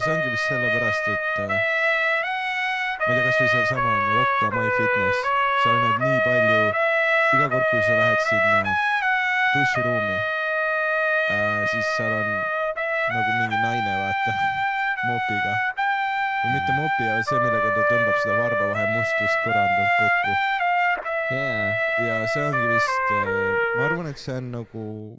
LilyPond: \new Staff \with { instrumentName = "trumpet" } { \time 4/4 \tempo 4 = 80 dis''2 e''4 fis''4 | dis''4 cis''4 b'4 cis''4 | dis''4 e''4 dis''4 e''8 gis''8 | fis''4 dis''2.~ |
dis''4 e''8 fis''8 g''2 | fis''4 g''2 d''4~ | d''4 e''4 f''4 g''8 f''8 | e''2 d''8 c''8 ais'4 | }